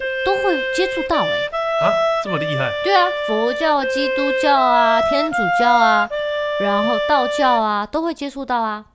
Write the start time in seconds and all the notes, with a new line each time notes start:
0.00 C5
1.11 D5
1.51 E5
2.25 D5
3.79 C5
4.54 E5
5.31 F5
6.10 D5